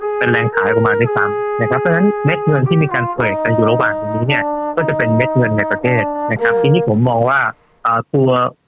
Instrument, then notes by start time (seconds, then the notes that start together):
trombone
0.00 G#4
0.52 A#4
1.05 G#4
2.65 G4
2.90 F4
3.20 D#4
4.26 D4
4.76 D#4
5.81 D4
6.37 A#3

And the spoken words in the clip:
เป็นแรงขายออกมาด้วยซ้ำนะครับ เพราะฉะนั้นเม็ดเงินที่มีการเทรดกันอยู่ระหว่างตรงนี้เนี่ยก็จะเป็นเม็ดเงินในประเทศนะครับ ทีนี้ผมมองว่าตัว